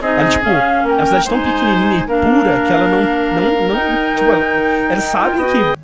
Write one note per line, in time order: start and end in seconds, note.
0.00 0.41 C4
0.00 0.40 D#4
0.00 0.83 G#4
0.00 0.42 D#5
0.40 1.23 C#4
0.40 0.83 C#4
0.40 0.87 F5
0.83 1.24 A#3
0.83 1.25 A#4
0.89 1.27 G5
1.25 2.07 G#3
1.25 2.08 D#4
1.25 2.07 C5
1.25 2.08 G#5
2.07 3.70 A#3
2.07 3.72 D4
2.07 5.36 A#4
2.07 3.72 F5
3.70 4.11 D#4
3.70 5.17 D#4
3.70 5.75 G5
4.13 4.93 D#3
4.93 5.35 D#4
5.20 5.40 F4
5.36 5.75 B3
5.36 5.56 F#4
5.36 5.75 D#5
5.56 5.75 G#4